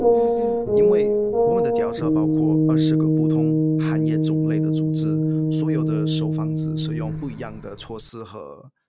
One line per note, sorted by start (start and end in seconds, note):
0.00 0.66 A#3
0.66 1.32 G#3
1.32 1.98 A#3
1.98 7.08 D#3